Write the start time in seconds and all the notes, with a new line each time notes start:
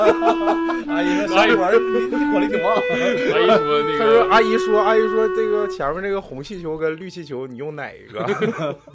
0.00 E4
0.84 D4
1.24 E4
1.71 F#4
2.09 D4
2.49 B4
3.31 A4
4.14 F#4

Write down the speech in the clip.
阿姨说小伙儿，你你火力挺旺。阿姨说那个他说个阿姨说阿姨说这个前面那个红气球跟绿气球你用哪一个？